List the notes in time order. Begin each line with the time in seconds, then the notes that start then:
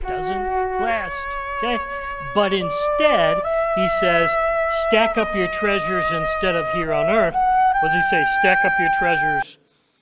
0.02 F#4
0.86 C#5
2.59 D5
3.43 E5
5.14 D#5
6.86 E5
7.32 F#5
7.73 G5